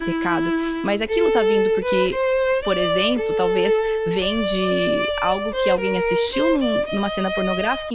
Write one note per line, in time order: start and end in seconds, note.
0.00 1.04 E4
1.08 1.82 A4
1.82 2.08 B4
2.11 2.62 C5
2.62 3.15 D5
3.17 4.21 A4
4.21 5.52 D5
5.52 5.77 C5
5.77 6.29 A#4
6.32 6.58 C5
6.61 6.85 D5
6.85 7.90 D#5